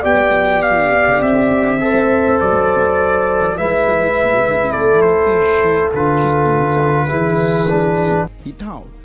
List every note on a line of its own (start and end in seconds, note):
0.00 1.21 B3
0.00 1.79 G4
0.00 1.76 D5
0.00 0.62 G5
0.62 1.21 F5
1.21 2.39 C4
1.21 2.39 E5
1.79 3.56 A4
1.79 3.57 C5
2.40 3.58 F#3
2.40 3.57 D5
3.57 4.75 G#3
3.57 5.92 E4
3.57 4.71 B4
3.57 4.72 E5
4.71 5.92 A3
4.71 7.07 A4
4.71 5.01 D5
5.01 5.89 C5
5.93 7.10 D3
5.93 7.08 F4
5.93 8.27 B4
7.08 8.27 E3
7.08 7.66 E4
7.08 8.25 G#4
7.68 8.27 D4